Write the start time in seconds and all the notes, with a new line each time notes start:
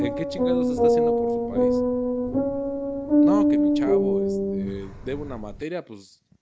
0.00 C#4
0.37 B3
0.77 A#3
1.55 B3
2.33 C#4
3.08 D4
3.86 G3